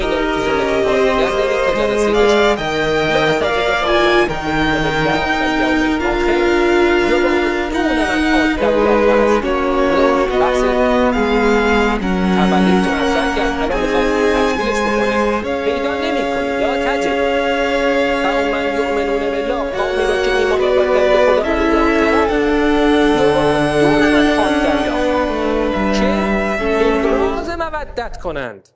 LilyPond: <<
  \new Staff \with { instrumentName = "violin" } { \time 4/4 \tempo 4 = 70 dis''2~ dis''8 f''8 g''4 | f''8 gis''8 g''2 f''4~ | f''4 fis''4 b'4 cis''4 | dis''4 f''4 fis''2 |
gis''2 f''2~ | f''2. fis''4 | d''4 e''4 fis''2~ | fis''2 e''2 | }
  \new Staff \with { instrumentName = "violin" } { \time 4/4 ais'4 c''4. d''8 dis''4 | d''4 ais'2.~ | ais'2 gis'4 fis'4~ | fis'4 gis'4 ais'2 |
gis'4 c''4 cis''2~ | cis''1 | b'4 a'2.~ | a'4 b'2 a'8 g'8 | }
  \new Staff \with { instrumentName = "viola" } { \time 4/4 g'2 gis'4 ais'4~ | ais'8 f'8 dis'2 f'4~ | f'4 dis'2 cis'4 | b2 cis'2 |
dis'4 gis'2.~ | gis'2. fis'4~ | fis'4 e'4 d'2~ | d'2. cis'4 | }
  \new Staff \with { instrumentName = "cello" } { \time 4/4 dis'8 cis'8 c'8 ais8 gis4 dis4 | ais4 dis4 dis'4 d'4~ | d'4 dis'4 gis4 ais4 | b4 gis4 fis4 ais4 |
c'4 gis4 cis'2~ | cis'2. ais4 | b4 cis'4 d'4 d4 | d'8 cis'8 b8 a8 g4 a4 | }
>>